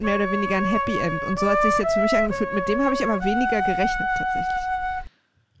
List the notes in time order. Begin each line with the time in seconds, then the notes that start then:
0.02 C#5
1.36 D5
1.82 E5
2.29 C#5
3.19 F#5